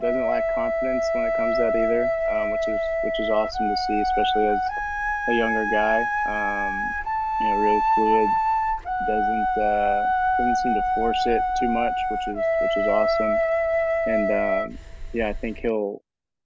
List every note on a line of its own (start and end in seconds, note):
0.00 3.51 E5
3.51 4.68 F#5
4.68 7.03 G#5
7.04 8.80 A5
8.84 12.34 F#5
12.34 14.69 E5